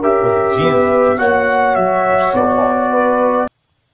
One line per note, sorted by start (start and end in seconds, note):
0.00 0.59 C#4
0.00 1.17 G4
0.00 0.58 A#4
0.00 1.18 E5
0.61 1.18 B3
0.61 1.18 B4
1.17 1.76 A#3
1.17 3.48 F#4
1.17 2.91 C#5
1.17 1.75 F#5
1.75 2.33 F#3
1.75 2.32 E5
2.33 3.48 B3
2.33 3.48 D5
2.91 3.48 B4